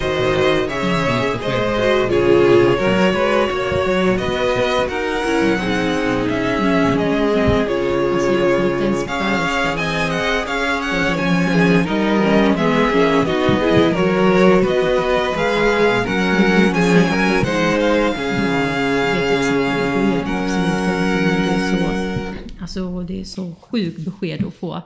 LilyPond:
<<
  \new Staff \with { instrumentName = "violin" } { \time 4/4 \tempo 4 = 86 dis''4 e''4 dis''4 cis''4~ | cis''2 dis''4 fis''4~ | fis''4 e''4 dis''4 cis''4~ | cis''4 f''4 gis''8 fis''8 f''8 fis''8 |
gis''4 dis''4 e''4 dis''4 | cis''4 dis''4 f''4 fis''4 | gis''4 fis''8 f''2~ f''8~ | f''4 fis''2. | }
  \new Staff \with { instrumentName = "violin" } { \time 4/4 c''4 cis''4 c''4 gis'4 | ais'8 b'8 cis''4 b'4 ais'4 | gis'1~ | gis'4 cis''4 dis''4 cis''4~ |
cis''8 gis'8 ais'4 gis'4 fis'8 gis'8 | ais'4 b'2 ais'4 | gis'8 ais'8 c''4 gis'2~ | gis'4 ais'2. | }
  \new Staff \with { instrumentName = "viola" } { \time 4/4 fis'4 gis'4. fis'8 f'4 | fis'2.~ fis'8 e'8 | dis'4. cis'4 c'8 f'4~ | f'4 gis'2. |
cis'4 dis'8 cis'8 b8 cis'8 dis'8 e'8 | fis'2 gis'4 cis'4~ | cis'4 dis'4 cis'2~ | cis'1 | }
  \new Staff \with { instrumentName = "cello" } { \time 4/4 dis4 cis4 gis4 cis4 | fis8 gis8 ais8 fis8 b4 dis'8 cis'8 | c'4 cis'4 gis4 cis4~ | cis4 cis'4 c'4 cis'4 |
f4 g4 gis8 ais8 b4 | fis4 b4 gis4 fis4 | f8 fis8 gis4 cis2~ | cis4 fis2. | }
>>